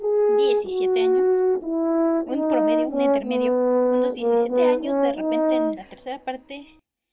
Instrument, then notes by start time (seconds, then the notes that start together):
horn
0.00 G#4
0.65 F#4
1.62 E4
2.27 D#4
2.89 C#4
3.21 B3
4.17 A#3
4.48 B3
4.82 C#4
5.14 D#4